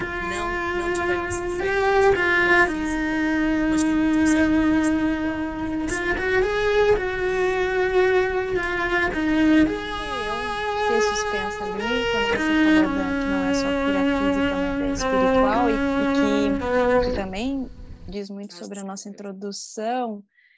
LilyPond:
\new Staff \with { instrumentName = "cello" } { \time 4/4 \tempo 4 = 112 f'2. g'4 | f'4 dis'2.~ | dis'2. f'8 fis'8 | gis'4 fis'2. |
f'4 dis'4 gis'2~ | gis'2 ais'4 dis'4 | cis'1 | c'4 cis'2 b4 | }